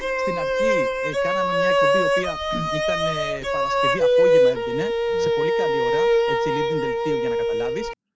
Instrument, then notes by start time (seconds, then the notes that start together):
violin
0.00 C5
1.13 C#5
2.23 D#5
3.43 C#5
3.99 B4
4.54 A#4